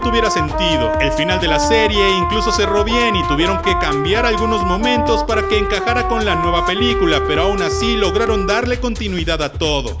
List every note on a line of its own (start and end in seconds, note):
0.00 0.48 F4
0.52 1.44 D#4
1.44 1.92 D4
1.94 2.62 F4
2.62 2.86 E4
2.90 3.38 F4
3.40 3.63 E4
3.63 3.87 F4
3.87 4.11 G4
4.13 4.32 E4
4.32 4.80 F4
4.80 5.28 D4
5.31 5.78 G4
5.78 6.26 F#4
6.27 6.75 F4
6.75 8.67 G4